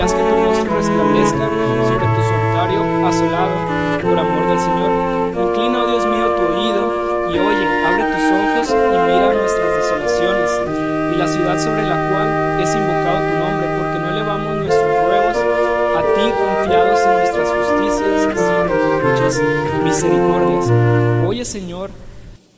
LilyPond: <<
  \new Staff \with { instrumentName = "flute" } { \time 4/4 \tempo 4 = 90 a'4 b'4 cis''2 | b'2 a'2 | d''2. ais''4 | g''4 f''4 dis''4 d''4 |
dis''1~ | dis''2 f''4 d''4~ | d''8 dis''8 f''4 d''4 dis''8 d''8 | c''4 ais'8 g'8 a'4 ais'4 | }
  \new Staff \with { instrumentName = "saxophone" } { \time 4/4 cis'4 e'2 a'4~ | a'4 gis'4 a'2 | f'2. ais'4~ | ais'4 c''2 ais'4~ |
ais'1~ | ais'2 c''4 ais'4~ | ais'4 c''4 ais'4. a'8 | ais'8 a'8 ais'4 f'2 | }
  \new Staff \with { instrumentName = "cello" } { \time 4/4 a4 gis4 a4 e'4~ | e'4. d'8 c'2 | ais2. f'4 | dis'4 c'4 f'2 |
g'1~ | g'2 f'2 | g'4 f'2 dis'8 f'8 | g'8 f'16 dis'16 f'8 dis'16 d'16 c'4 d'4 | }
  \new Staff \with { instrumentName = "tuba" } { \time 4/4 fis4 e8 d8 cis8 b,8 a,4 | e2 f2 | ais2. d'4 | dis'4 a2 ais4 |
dis1~ | dis2 a4 ais4 | a8 g8 a4 ais8 d'8 g8 f8 | dis8 c8 d8 dis8 f4 ais,4 | }
>>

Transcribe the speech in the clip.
haz que tu rostro resplandezca sobre tu santuario asolado por amor del Señor. Inclina, oh Dios mío, tu oído y oye, abre tus ojos y mira nuestras desolaciones y la ciudad sobre la cual es invocado tu nombre, porque no elevamos nuestros ruegos a ti confiados en nuestras justicias, sino en tus muchas misericordias. Oye, Señor,